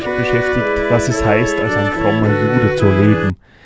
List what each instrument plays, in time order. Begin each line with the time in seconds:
0.00 tuba B3, cello F#4, trumpet B4, clarinet D5
0.55 tuba G#3, cello E4
1.10 tuba A3, trumpet A4, clarinet C#5
1.41 tuba G#3
1.65 tuba F#3, cello D4, clarinet D5
1.94 tuba E3, cello E4, clarinet C#5
2.21 tuba D3, cello F#4, clarinet B4
2.77 tuba E3, cello E4, trumpet G#4
3.06 cello D4